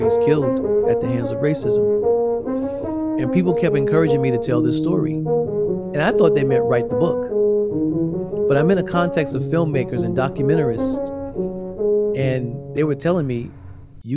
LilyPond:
\new Staff \with { instrumentName = "tuba" } { \time 4/4 \tempo 4 = 148 ais4 c'8 gis8 ais8 c'8 cis'4 | gis4 ais4 c'8 cis'8 dis'4 | c'8 ais8 gis4 ais4 dis4~ | dis4 ais8 gis8 fis4 gis4 |
ais4 b4 gis4 dis8 e8 | fis8 gis8 ais8 fis8 cis'4 cis4 | fis8 f8 fis8 gis8 ais8 c'8 cis'4 | fis4 gis4 cis2 | }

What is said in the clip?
he's killed at the hands of racism. And people kept encouraging me to tell this story. And I thought they meant write the book. But I'm in a context of filmmakers and documentarists, and they were telling me, you